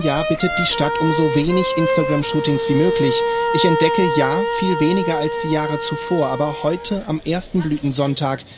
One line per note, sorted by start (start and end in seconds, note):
0.00 0.37 D#5
0.39 0.70 F5
0.70 1.43 A#4
1.48 2.21 C5
2.21 6.96 A#4